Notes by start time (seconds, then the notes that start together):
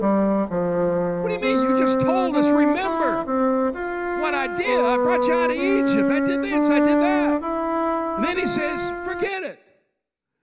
0.00 G3
0.50 F3
1.40 C4
2.30 D4
2.83 E4
3.26 C4
3.73 F4
4.64 B3
5.54 C#4
6.50 D4
7.41 E4
8.34 F4